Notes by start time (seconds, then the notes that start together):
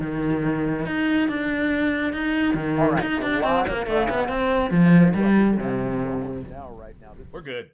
0.00 D#3
0.85 D#4
1.28 D4
2.13 D#4
2.54 D#3
3.01 D#4
3.22 D4
3.43 C4
3.68 A#3
3.86 A3
4.09 B3
4.28 C4
4.70 F3
5.14 G3
5.57 C3